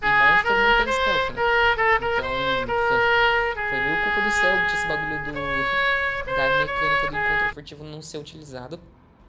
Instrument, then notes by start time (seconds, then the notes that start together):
oboe
0.02 G#4
0.44 A#4
0.86 C5
1.36 A#4
1.76 A4
2.01 A#4
2.22 C5
2.67 A#4
3.55 G#4
5.34 C#5
6.26 C5
6.66 C#5
7.12 G#4